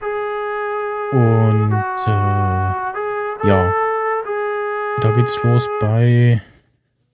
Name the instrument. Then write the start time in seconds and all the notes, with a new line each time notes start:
trombone
0.01 G#4
1.70 F#4
2.94 G#4
3.39 A4
4.24 G#4